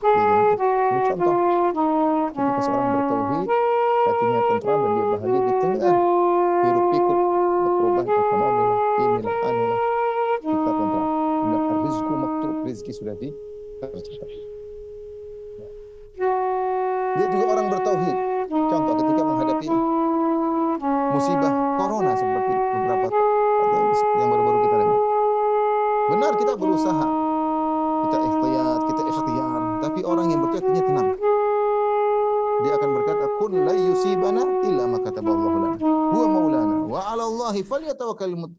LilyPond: \new Staff \with { instrumentName = "saxophone" } { \time 4/4 \tempo 4 = 52 gis'8 fis'8 f'8 dis'8 cis'4 ais'4 | gis'8 fis'8 f'2 gis'4 | ais'4 dis'2 gis'4~ | gis'2 fis'2 |
dis'4 e'4 cis'4 fis'4 | gis'2. dis'4~ | dis'2 e'8 fis'8 gis'4~ | gis'4 fis'4. e'8 dis'4 | }